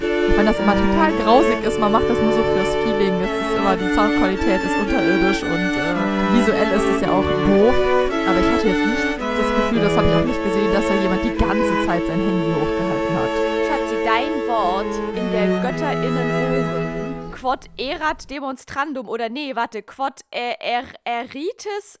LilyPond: <<
  \new Staff \with { instrumentName = "violin" } { \time 4/4 \tempo 4 = 111 d''2 cis''4 d''4~ | d''2 e''4 fis''4 | a''4 g''4 fis''4 e''4~ | e''4 d''2 e''4 |
fis''4 e''4 d''4 cis''4~ | cis''4 b'4 cis''2~ | cis''1 | dis''4 e''2. | }
  \new Staff \with { instrumentName = "violin" } { \time 4/4 a'4 ais'4 a'2~ | a'1~ | a'2. b'4 | a'8 g'8 fis'4 b'4 a'4~ |
a'4 b'4 gis'4 a'4~ | a'4 b'4 a'2~ | a'1~ | a'4 gis'2. | }
  \new Staff \with { instrumentName = "viola" } { \time 4/4 f'4 e'2 fis'4~ | fis'2 cis'4 d'4 | e'8 d'8 e'4 d'2 | cis'4 d'4 fis'4 e'4 |
d'8 cis'8 b4 e'2~ | e'1~ | e'1 | fis'4 b2. | }
  \new Staff \with { instrumentName = "cello" } { \time 4/4 d'4 g4 a4 d4~ | d2 a4 d'4 | cis'2 d'4 g4 | a4 d4 b4 cis'4 |
d'4 gis4 e4 a4~ | a4 gis4 a2~ | a2. gis4 | fis4 e2. | }
>>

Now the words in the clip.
Auch wenn das immer total grausig ist, man macht das nur so fürs Feeling. Das ist immer, die Soundqualität ist unterirdisch und äh, visuell ist das ja auch doof. Aber ich hatte jetzt nicht das Gefühl, das habe ich auch nicht gesehen, dass da jemand die ganze Zeit sein Handy hochgehalten hat. Schatzi, dein Wort in der Götterinnen Ohren. Quod erat demonstrandum oder nee, warte, quod er, er, eritis.